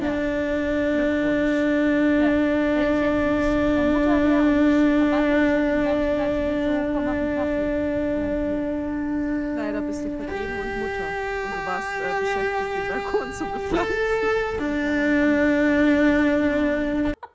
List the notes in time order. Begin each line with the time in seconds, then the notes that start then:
0.00 D4
10.28 G4
13.75 A4
14.58 D4